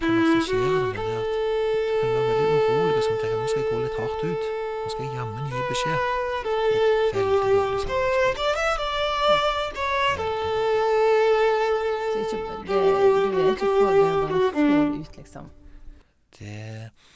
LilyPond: \new Staff \with { instrumentName = "violin" } { \time 4/4 \tempo 4 = 128 e'4 fis'4 a'2~ | a'1~ | a'2.~ a'8. b'16~ | b'4.~ b'16 a'4. g'8.~ |
g'8. c''4 d''8 e''8 d''4~ d''16~ | d''8. cis''4 a'2~ a'16~ | a'2. g'4~ | g'8 fis'8 g'4. fis'8 d'4 | }